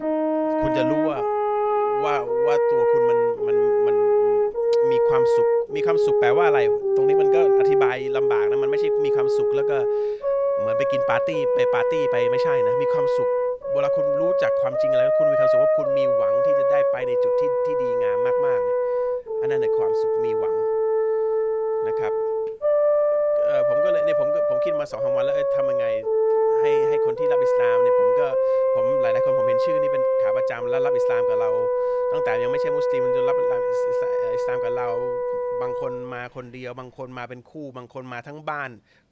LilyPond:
\new Staff \with { instrumentName = "horn" } { \time 4/4 \tempo 4 = 53 dis'4 gis'4 ais'4 gis'4 | ais'4 gis'4 g'4 gis'4~ | gis'4 cis''4 b'2 | cis''4 dis''4 cis''4 b'4~ |
b'4 a'2. | d''2 cis''4 a'4 | b'4 c''2 b'4~ | b'1 | }